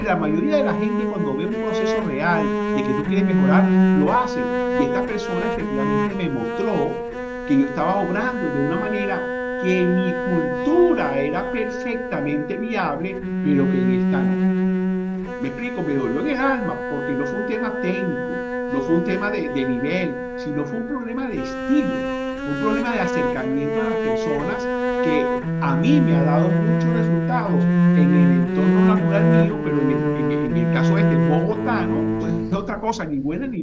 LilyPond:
\new Staff \with { instrumentName = "cello" } { \time 4/4 \tempo 4 = 59 gis4. a8 gis4 fis4 | b4 ais8 gis8 ais4 b4~ | b1~ | b4 fis2 b4~ |
b1~ | b4 c'4 cis'8 b8 a4 | b4 e2 f4 | fis8 e8 d4 e4 a,4 | }